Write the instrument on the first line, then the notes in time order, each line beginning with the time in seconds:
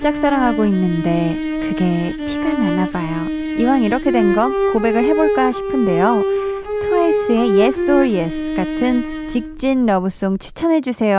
viola
0.00 D4
0.70 D#4
2.18 D4
2.93 D#4
4.03 F4
4.41 G4
4.77 G#4
5.52 G4
6.64 G#4
7.36 G4
7.75 F4
8.09 D#4